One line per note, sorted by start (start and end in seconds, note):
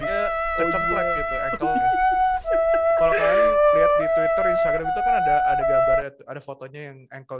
0.00 1.59 E5
1.60 2.40 F#5
2.44 3.21 E5
3.21 4.00 D5
4.00 4.80 E5
4.81 5.60 F#5
5.60 6.00 E5